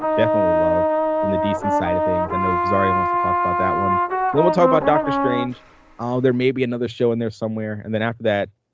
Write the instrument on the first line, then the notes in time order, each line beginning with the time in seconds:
trombone
0.00 D#4
1.61 D4
1.83 D#4
2.29 F4
4.10 F#4
4.36 D#4
4.57 C4
4.81 C#4
4.92 D#4
5.03 C#4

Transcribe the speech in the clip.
definitely love from the DC side of things. I know Zaria wants to talk about that one. Then we'll talk about Doctor Strange. Uh, there may be another show in there somewhere, and then after that,